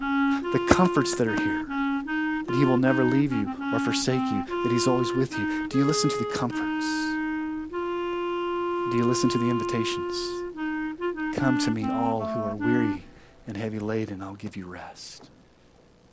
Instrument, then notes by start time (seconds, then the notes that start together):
clarinet
0.00 C#4
0.41 F4
1.24 D#4
1.66 C#4
2.04 D#4
2.45 F4
2.82 D#4
3.27 C#4
3.43 C4
3.57 C#4
4.05 C4
4.47 F4
5.28 D#4
5.70 G#4
6.48 D#4
7.70 F4
10.53 D#4
10.98 F4
11.13 D#4
11.35 D4
11.78 C4
12.15 A3
12.57 D4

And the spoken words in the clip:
The comforts that are here. That he will never leave you or forsake you, that he's always with you. Do you listen to the comforts? Do you listen to the invitations? Come to me, all who are weary and heavy laden, I'll give you rest.